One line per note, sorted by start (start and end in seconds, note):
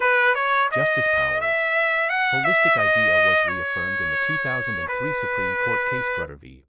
0.00 0.34 B4
0.34 0.69 C#5
0.71 1.40 D#5
1.40 2.09 E5
2.09 2.44 F#5
2.44 2.78 E5
2.78 3.48 D#5
3.48 4.87 C#5
4.87 6.27 B4